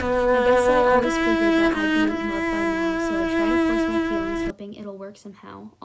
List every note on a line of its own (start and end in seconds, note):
0.00 1.03 B3
1.03 1.73 E4
1.73 2.08 D#4
2.08 4.50 E4